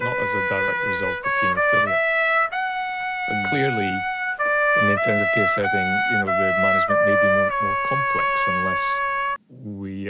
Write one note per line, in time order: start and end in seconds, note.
0.00 1.23 B4
1.23 1.54 C#5
1.55 1.86 D5
1.86 2.48 E5
2.51 4.38 F#5
4.38 4.96 D5
4.96 5.59 E5
5.62 6.25 F#5
6.26 6.88 E5
6.88 7.50 D5
7.50 9.36 C#5